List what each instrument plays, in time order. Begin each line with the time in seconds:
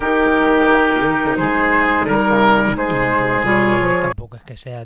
0.00 bassoon D#3, clarinet D#4, oboe G4, flute A#4
1.36 bassoon G#3, oboe G#4, flute C5
2.06 bassoon G3, oboe A#4, flute A#4
2.76 bassoon G#3, oboe G#4, flute C5
3.44 bassoon G3, clarinet F4, flute C#5
3.80 bassoon F3